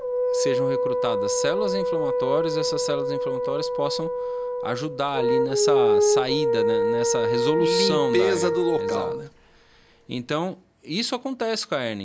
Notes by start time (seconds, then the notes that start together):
0.00 B4
5.14 A#4
5.48 G#4
6.27 A#4